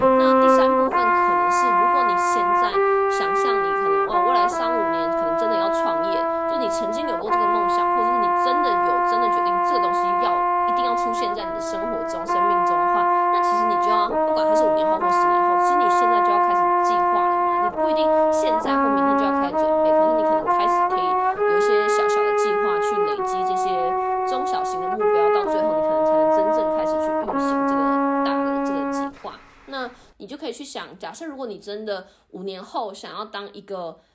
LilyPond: \new Staff \with { instrumentName = "trombone" } { \time 4/4 \tempo 4 = 66 c'4 f'2 g'4~ | g'8 f'8 e'2. | f'1~ | f'8 e'4 f'2 dis'8~ |
dis'8 f'2. dis'8~ | dis'8 cis'4 dis'4 f'8 fis'8 gis'8~ | gis'4. fis'2 gis'8 | dis'2 cis'2 | }